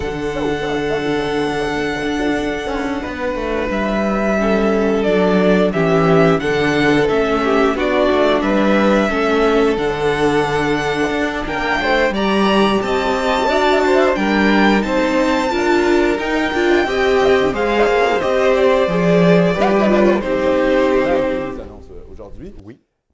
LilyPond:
<<
  \new Staff \with { instrumentName = "violin" } { \time 4/4 \tempo 4 = 89 fis''1~ | fis''4. e''2 d''8~ | d''8 e''4 fis''4 e''4 d''8~ | d''8 e''2 fis''4.~ |
fis''4 g''4 ais''4 a''4~ | a''4 g''4 a''2 | g''2 f''4 dis''8 d''8~ | d''2 c''2 | }
  \new Staff \with { instrumentName = "violin" } { \time 4/4 a'1~ | a'8 b'2 a'4.~ | a'8 g'4 a'4. g'8 fis'8~ | fis'8 b'4 a'2~ a'8~ |
a'4 ais'8 c''8 d''4 dis''4 | d''8 c''8 ais'4 c''4 ais'4~ | ais'4 dis''4 c''2~ | c''4 b'4 g'2 | }
  \new Staff \with { instrumentName = "viola" } { \time 4/4 d'1~ | d'2~ d'8 cis'4 d'8~ | d'8 cis'4 d'4 cis'4 d'8~ | d'4. cis'4 d'4.~ |
d'2 g'2 | fis'4 d'4 dis'4 f'4 | dis'8 f'8 g'4 gis'4 g'4 | gis'4 g'8 f'8 dis'2 | }
  \new Staff \with { instrumentName = "cello" } { \time 4/4 d2. d'4 | cis'8 b8 a8 g2 fis8~ | fis8 e4 d4 a4 b8 | a8 g4 a4 d4.~ |
d8 d'8 ais8 a8 g4 c'4 | d'4 g4 c'4 d'4 | dis'8 d'8 c'4 gis8 ais8 c'4 | f4 g4 c'2 | }
>>